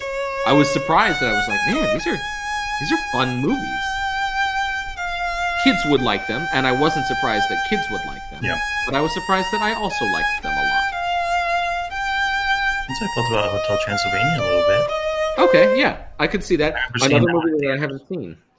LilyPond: \new Staff \with { instrumentName = "violin" } { \time 4/4 \tempo 4 = 121 cis''2 fis''4 gis''8 dis''8 | gis''2. g''4~ | g''2 f''2 | g''1~ |
g''4 gis''4 ais''2 | gis''4 g''4 f''2 | g''2 ais''4 dis''4 | f''4 d''4 dis''4 c''4 | }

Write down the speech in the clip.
I was surprised that I was like, man, these are these are fun movies. Kids would like them, and I wasn't surprised that kids would like them. Yeah. But I was surprised that I also liked them a lot. How I felt about Hotel Transylvania a little bit. Okay, yeah, I could see that. Another that movie that I haven't seen